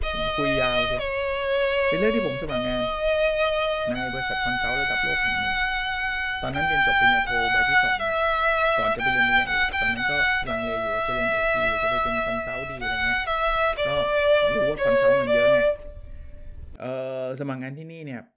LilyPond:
\new Staff \with { instrumentName = "violin" } { \time 4/4 \tempo 4 = 122 dis''2 cis''2~ | cis''4 dis''2. | fis''1~ | fis''4~ fis''16 g''4. fis''4~ fis''16~ |
fis''16 e''2 g''4 fis''8 g''16~ | g''16 fis''4 e''2~ e''8.~ | e''2 fis''4 e''4 | d''2 cis''4 d''4 | }